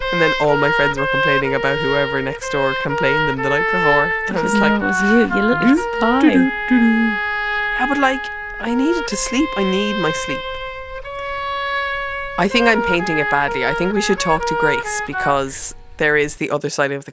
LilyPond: \new Staff \with { instrumentName = "oboe" } { \time 4/4 \tempo 4 = 125 c''4 ais'4 c''4 ais'4~ | ais'4 c''4 ais'4 a'4~ | a'4 ais'4 fis'4 f'4 | ais'4 gis'2.~ |
gis'2 ais'4 c''4~ | c''2. cis''4~ | cis''2 c''8 ais'8 gis'4 | ais'4 gis'8 cis''8 ais'4 gis'8 fis'8 | }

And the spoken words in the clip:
And then all my friends were complaining about whoever next door complained them the night before. I I was didn't like, know it was you, you little spy. Yeah, but like I needed to sleep. I need my sleep. I think I'm painting it badly. I think we should talk to Grace because there is the other side of the